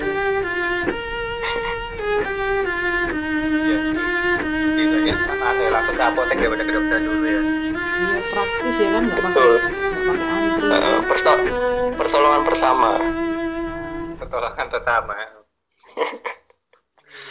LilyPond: \new Staff \with { instrumentName = "cello" } { \time 4/4 \tempo 4 = 136 g'4 f'4 ais'2~ | ais'8 gis'8 g'4 f'4 dis'4~ | dis'4 f'4 dis'4. f'8 | g'4 f'8 dis'8 f'8 dis'4.~ |
dis'4. f'4 ais'4 e'8~ | e'8 f'4. g'8 fis'8 e'4 | d'8 e'8 fis'4 b4 e'4~ | e'1 | }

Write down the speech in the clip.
ya Iya sih. Lebih banyak aneh langsung ke apotek daripada ke dokter dulu ya. iya praktis ya kan nggak pakai nggak pakai antri Eh, perto- pertolongan pertama. Nah, Pertolongan pertama.